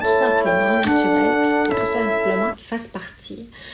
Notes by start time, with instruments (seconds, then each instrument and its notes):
0.00 tuba A3, trombone E4, horn C#5, trumpet A5
0.45 trumpet G5
0.84 tuba D4, trombone D4, horn A4, trumpet F#5
1.68 tuba C#4, trombone E4, trumpet E5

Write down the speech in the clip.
tout simplement naturel, que tout simplement qu'il fasse partie